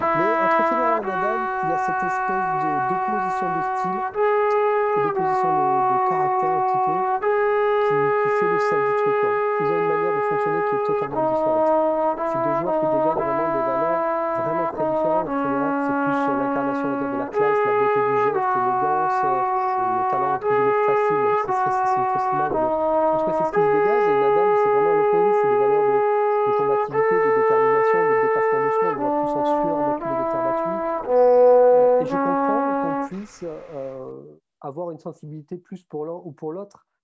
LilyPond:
\new Staff \with { instrumentName = "trombone" } { \time 4/4 \tempo 4 = 58 e'4 fis'2. | gis'4 fis'2 gis'4~ | gis'2~ gis'8. dis'4 e'16~ | e'16 dis'8 e'4. dis'8 cis'4~ cis'16~ |
cis'8. gis'4 fis'2 gis'16~ | gis'8. fis'4 dis'4 gis'4~ gis'16~ | gis'2 a'2 | d'4 e'4 b4 cis'4 | }